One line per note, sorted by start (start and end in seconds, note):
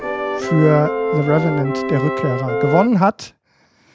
0.00 0.39 B3
0.00 0.42 D4
0.00 0.82 G4
0.00 0.41 D5
0.39 0.80 C4
0.39 1.26 C4
0.39 0.82 E5
0.81 1.22 A3
0.81 1.25 A4
0.81 1.64 F5
1.24 1.65 B3
1.24 1.65 D4
1.24 2.47 G4
1.64 2.45 C4
1.64 2.87 C4
1.64 2.46 E5
2.45 2.86 A3
2.45 2.87 A4
2.45 2.87 F5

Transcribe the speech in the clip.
für The Revenant, der Rückkehrer. Gewonnen hat